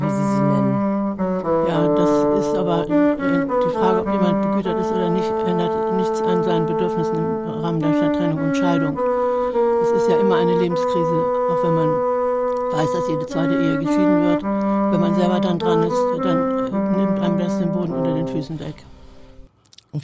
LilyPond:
\new Staff \with { instrumentName = "bassoon" } { \time 4/4 \tempo 4 = 104 g2 fis8 e8 d4~ | d4 d'8 cis'8 b8 a8 g4 | a1~ | a4. d'4 cis'4 b8~ |
b8 ais2 b4.~ | b2. cis'4 | d'4 g2 a8 b8 | c'4 g2 c4 | }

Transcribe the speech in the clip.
wie sie sie nennen. Ja, das ist aber äh, die Frage, ob jemand begütert ist oder nicht, ändert nichts an seinen Bedürfnissen im Rahmen der Trennung und Scheidung. Das ist ja immer eine Lebenskrise, auch wenn man weiß, dass jede zweite Ehe geschieden wird. Wenn man selber dann dran ist, dann äh, nimmt einem das den Boden unter den Füßen weg. Und